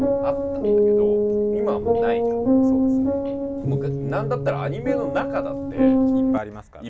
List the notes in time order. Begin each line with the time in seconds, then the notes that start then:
0.00 C#4
0.61 G#3
1.85 A#3
2.45 C4
3.05 C#4
3.64 C#3
4.85 C#4
5.77 C4